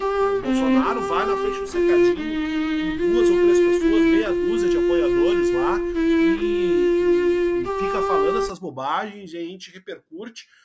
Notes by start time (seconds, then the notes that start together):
0.00 G4
0.44 C4
0.84 G4
1.73 F4
2.16 D#4
2.98 F4
3.80 E4
4.26 F4
5.94 E4
6.39 F4
7.64 G4